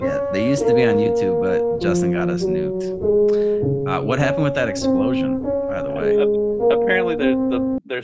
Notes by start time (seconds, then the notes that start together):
0.00 C#4
0.60 A#3
1.80 F3
2.39 F#3
3.01 G#3
3.62 C#3
4.20 C#4
4.81 C4
5.43 C#4
5.99 G#3
6.59 A#3
7.20 C4